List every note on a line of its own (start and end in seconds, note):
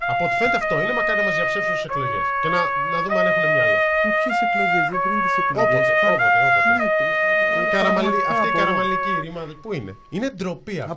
0.00 0.61 F5
0.61 1.84 D#5
1.89 3.09 C#5
3.09 4.29 D#5
4.29 4.91 F5
4.92 5.54 C#5
5.57 6.18 D#5
6.18 6.79 F5
6.79 8.03 D#5
8.03 9.27 C#5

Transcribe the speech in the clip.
Από ό,τι φαίνεται αυτό είναι. Μακάρι να μας διαψεύσουν στις εκλογές. Και να, να δούμε αν έχουν μυαλό. Ποιες εκλογές, δεν πριν τις εκλογές. Όποτε, όποτε, όποτε. Ναι, Η καραμαλι... Αυτή η καραμαλική ρήμα πού είναι; Είναι ντροπή αυτός.